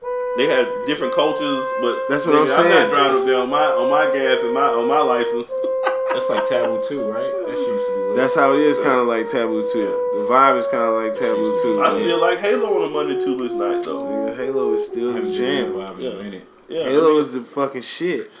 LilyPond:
\new Staff \with { instrumentName = "horn" } { \time 4/4 \tempo 4 = 121 b'2 c''2~ | c''4 b'4 g'4 c''4~ | c''8 ais'2~ ais'8 c''4~ | c''2 cis''4 b'4~ |
b'2~ b'8 ais'8 b'4~ | b'4 cis''4. b'4. | ais'4 gis'4 fis'4 f'4 | cis'4 gis'4 fis'2 | }